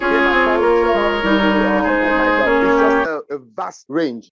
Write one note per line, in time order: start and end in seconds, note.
0.00 0.31 C#4
0.00 1.22 F4
0.00 0.58 G#4
0.00 1.84 C#5
0.31 0.60 C4
0.60 0.91 A#3
0.60 1.83 A#4
0.94 1.22 G#3
1.22 1.84 G3
1.22 2.43 D#4
1.83 2.44 G#3
1.83 2.75 G#4
1.83 2.46 C5
2.43 3.05 A#3
2.43 3.04 C#4
2.43 3.06 C#5
2.76 3.06 G4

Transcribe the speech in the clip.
permaculture to um, oh my god, it's just a, a vast range.